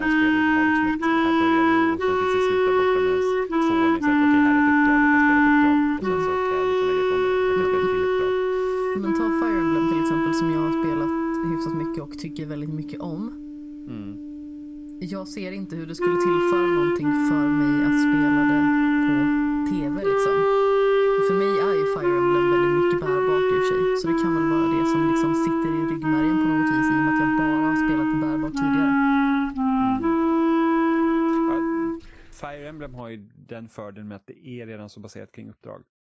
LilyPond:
\new Staff \with { instrumentName = "clarinet" } { \time 4/4 \tempo 4 = 60 dis'4 e'4 fis'4. e'8 | d'2 fis'2~ | fis'4 e'2. | d'1 |
f'4 d'2. | g'2 f'4 fis'4 | e'2 dis'2~ | dis'8 cis'4 c'8 e'2 | }